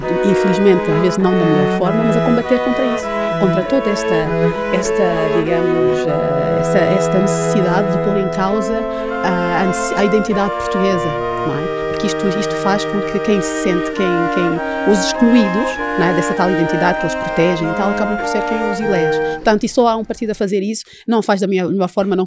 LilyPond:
<<
  \new Staff \with { instrumentName = "clarinet" } { \time 4/4 \tempo 4 = 99 b'2 dis''4 e''4 | dis''4 e''4 cis''4 b'4 | cis''4 dis''4 e''2~ | e''2. f''4~ |
f''4 d''4. dis''4.~ | dis''2. f''4 | g''4 gis''2 g''4~ | g''4 f''2 g''4 | }
  \new Staff \with { instrumentName = "viola" } { \time 4/4 fis'4 gis'4 a'4 b'4~ | b'2~ b'8 a'8 gis'8 b'8 | a'8 gis'8 fis'4 gis'2~ | gis'2 a'4 c''4~ |
c''4 ais'2.~ | ais'1~ | ais'4 c''4 ais'2 | c''2 ais'2 | }
  \new Staff \with { instrumentName = "trombone" } { \time 4/4 dis'4. e'8 fis'4 gis'4 | fis'4 e'2.~ | e'4 b2.~ | b2 c'2~ |
c'4 f'2 g'4~ | g'2. f'4 | dis'2 f'4 dis'4~ | dis'2 d'4 ais4 | }
  \new Staff \with { instrumentName = "cello" } { \time 4/4 b8 ais8 gis4 fis4 e4 | b8 a8 gis8 e8 a4 e8 gis8 | a4 b8 b,16 b16 e2~ | e2 a2~ |
a4 ais4 ais,4 dis4~ | dis2 dis'4 d'4 | cis'4 c'4 d'4 dis'8 d'8 | c'8 ais8 gis4 ais4 dis4 | }
>>